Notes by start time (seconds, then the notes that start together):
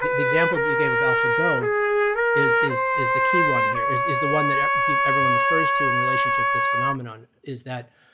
0.00 B4
0.54 A#4
1.62 G#4
2.15 A#4
2.69 C5
3.74 C#5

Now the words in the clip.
The, the example that you gave of AlphaGo is is is the key one here is, is the one that everyone refers to in relationship to this phenomenon is that